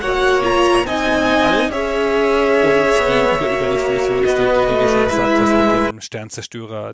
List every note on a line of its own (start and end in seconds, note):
0.00 0.84 A#3
0.00 0.43 F#4
0.00 0.86 C#5
0.00 0.42 F#5
0.43 0.85 F4
0.43 0.86 A#5
0.84 1.69 C4
0.84 1.70 D#4
0.84 1.71 D#5
0.84 1.71 G#5
1.69 2.95 C#4
1.69 3.39 G#4
1.69 4.25 C#5
1.69 4.24 E5
2.97 3.38 B3
3.38 4.23 A#3
3.38 5.09 F#4
4.24 4.67 B3
4.24 5.91 B4
4.24 5.09 D#5
4.67 5.09 A3
5.09 5.91 G#3
5.09 5.91 E4
5.09 5.91 E5